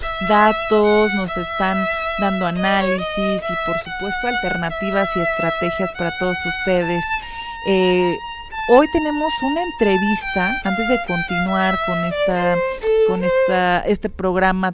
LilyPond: \new Staff \with { instrumentName = "violin" } { \time 4/4 \tempo 4 = 141 e''2 fis''4 e''4~ | e''2 dis''8 cis''8 dis''4 | e''4 fis''2 e''4~ | e''2 fis''2 |
a''4 ais''2. | a''8. ais''2~ ais''16 a''4 | g''4 f''4 g''8 f''8 e''4~ | e''8 d''8 c''4 a'4 c''4 | }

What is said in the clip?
datos, nos están dando análisis y, por supuesto, alternativas y estrategias para todos ustedes. Eh, Hoy tenemos una entrevista, antes de continuar con esta, con esta, este programa